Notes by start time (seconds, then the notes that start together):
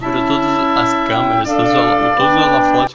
0.00 C#4 E4 E5 A5
1.09 G5
1.44 D4 A4 D5 F5
2.14 B3 D4 G5